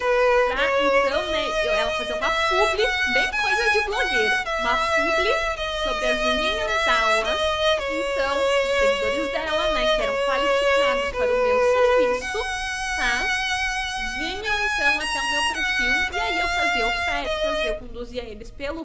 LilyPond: \new Staff \with { instrumentName = "violin" } { \time 4/4 \tempo 4 = 108 b'4 cis''4 dis''2 | e''4 fis''4 gis''4 fis''4 | e''2 dis''2 | e''4 dis''4 cis''2~ |
cis''4 dis''4 cis''2 | b'2 fis''2~ | fis''2 gis''4 ais''4 | fis''4 f''2 dis''4 | }